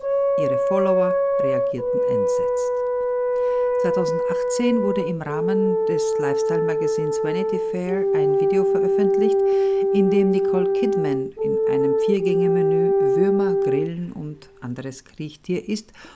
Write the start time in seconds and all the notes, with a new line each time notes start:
0.00 C#5
1.76 B4
5.25 A4
7.85 G4
11.36 A4
12.18 G4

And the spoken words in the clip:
Ihre Follower reagierten entsetzt. 2018 wurde im Rahmen des Lifestyle-Magazins Vanity Fair ein Video veröffentlicht, in dem Nicole Kidman in einem Viergänge-Menü Würmer, Grillen und anderes Kriechtier isst,